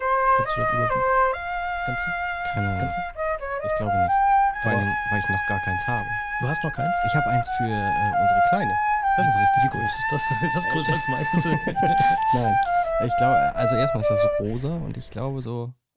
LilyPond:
\new Staff \with { instrumentName = "flute" } { \time 4/4 \tempo 4 = 133 c''4 dis''4 c''4 f''4~ | f''2. dis''8 cis''8 | dis''8 f''8 g''4 gis''2~ | gis''2. f''4~ |
f''8 fis''8 gis''4 f''4 gis''4 | g''4. gis''8 a''2~ | a''2 g''4 a''8 g''8 | f''8 e''8 f''4 e''4 d''4 | }